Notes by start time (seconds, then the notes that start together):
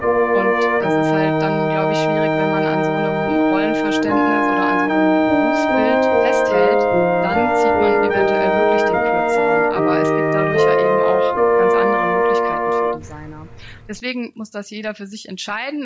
0.00 A#3 F4 A#4 D5
0.80 D#3 D#4 G5
3.26 D#4
4.07 D4 F4 G#5
4.86 D#4 G5
5.28 D4
5.69 C4 C5
6.11 A#3
6.48 G#3 F5
6.91 F3
7.28 A#3 D4 A#4
7.73 G#3
8.09 G3 D#4 G5
8.54 G#3
8.92 A#3 F5
9.34 D4
9.74 D#3 G4 D#5
10.51 A3 C5
10.57 F4
11.35 A#3 A#4 D5